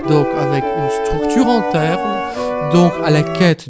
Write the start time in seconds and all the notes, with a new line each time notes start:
0.00 E4 G4 B4 G5
0.59 C#4 E4 A4
1.17 D4 F#5
1.46 B4
1.75 A#3 C#4 C#5
2.34 B3 F#4 B4 D5
2.92 E3 G4 E5
3.23 C#5